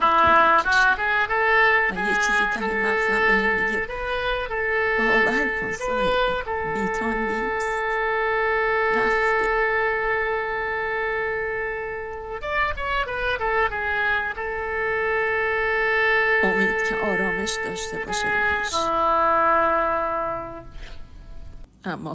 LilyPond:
\new Staff \with { instrumentName = "oboe" } { \time 4/4 \tempo 4 = 93 e'4 fis'8 gis'8 a'4 gis'4 | a'2 b'4 a'4~ | a'4 b'4 a'2~ | a'1~ |
a'2.~ a'16 d''8 cis''16~ | cis''16 b'8 a'8 gis'4 a'4.~ a'16~ | a'1 | gis'4 e'2. | }